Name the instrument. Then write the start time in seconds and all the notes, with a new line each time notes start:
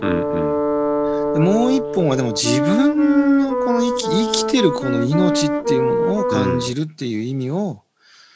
bassoon
0.00 D3
2.42 D4
2.95 C#4
3.47 B3
4.00 A3
4.55 B3
4.79 C#4
5.10 D4
5.63 A#3
6.14 B3